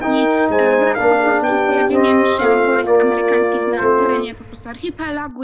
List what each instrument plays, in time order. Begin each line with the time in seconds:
0.00 tuba D#4, trombone D#4, horn A#4, trumpet G5
0.49 tuba G#3, horn C5, trumpet G#5
0.94 tuba A#3, trombone D4, horn A#4, trumpet F5
1.19 horn G#4
1.41 tuba B3, trumpet G5
1.47 horn G4
1.89 tuba C4, trombone C4, trumpet D#5
2.38 tuba A3, horn F4, trumpet F5
2.85 tuba A#3, trombone A#3, trumpet D5
3.77 tuba A3, trombone C4, trumpet C5